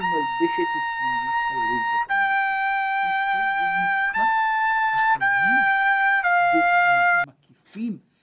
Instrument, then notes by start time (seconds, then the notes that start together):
trumpet
0.00 A#5
2.08 G5
4.13 A5
5.20 G5
6.23 F5